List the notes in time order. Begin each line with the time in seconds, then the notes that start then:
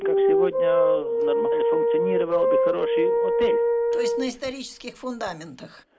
0.00 G4
0.51 C5
1.01 A#4
2.28 C5
2.77 A#4